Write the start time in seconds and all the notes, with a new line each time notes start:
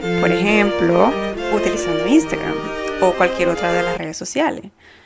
0.00 F3 F4 A4 F5
0.46 A#3 A#4 D5
0.88 A3 G4 D#5
1.13 G3
1.33 A3 F4 C5 F5
1.56 D#5
1.74 A#3 A#4 D5
2.20 D#3 G4 D#5
2.66 D#4
2.88 D4
3.10 C4 C5
3.33 G#4
3.54 A#3 D5 F5
3.77 C5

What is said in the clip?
Por ejemplo, utilizando Instagram o cualquier otra de las redes sociales.